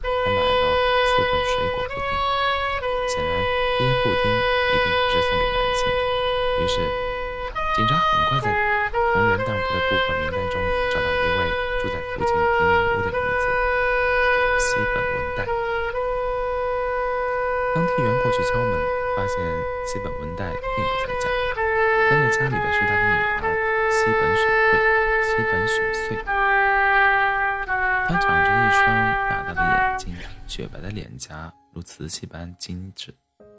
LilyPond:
\new Staff \with { instrumentName = "oboe" } { \time 4/4 \tempo 4 = 64 b'2 cis''4 b'4~ | b'1 | dis''4 gis'8 ais'8 c''4 b'4~ | b'4 ais'4 b'2~ |
b'8 ais'8 b'2.~ | b'2 c''8 b'8 a'4 | gis'4 a'2. | g'4. fis'8 g'4. fis'8 | }